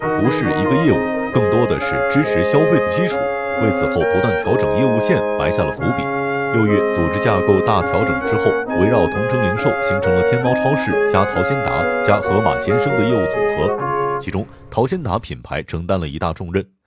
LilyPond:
<<
  \new Staff \with { instrumentName = "trumpet" } { \time 4/4 \tempo 4 = 135 dis''1 | f''4 dis''2 f''4~ | f''4 g''4 gis''2~ | gis''4 f''2 dis''4~ |
dis''4. f''4 fis''4 gis''8~ | gis''4. f''4 fis''4 gis''8~ | gis''4 fis''8 f''2 fis''8~ | fis''8 f''4 dis''4. cis''4 | }
  \new Staff \with { instrumentName = "horn" } { \time 4/4 ais'8 b'8 ais'4 gis'8 ais'8 c''4 | cis''4 c''2 cis''4~ | cis''2 c''2~ | c''4 gis'2.~ |
gis'2~ gis'8 ais'4 gis'8~ | gis'8 c''4 cis''2 dis''8~ | dis''8 cis''8 c''8 cis''2~ cis''8~ | cis''2~ cis''8 c''8 gis'4 | }
  \new Staff \with { instrumentName = "trombone" } { \time 4/4 fis'8 gis'8 fis'8 f'8 dis'4 gis'4~ | gis'1~ | gis'4 ais'4 dis'2~ | dis'4 cis'2 c'4~ |
c'4. cis'2 dis'8~ | dis'8 gis'2 ais'4 dis'8~ | dis'8 gis'2. fis'8~ | fis'8 gis'8 ais'4 gis'8. fis'16 f'4 | }
  \new Staff \with { instrumentName = "tuba" } { \time 4/4 dis4 dis'8 cis'8 c'4 gis4 | cis'4 gis2 cis'4 | c'4 ais4 gis2~ | gis4 cis2 gis4~ |
gis4. cis'8 c'8 ais4 c'8~ | c'8 gis4 cis'4 ais4 c'8~ | c'8 gis4 cis'4 b4 ais8~ | ais8 gis8 fis4 gis4 cis4 | }
>>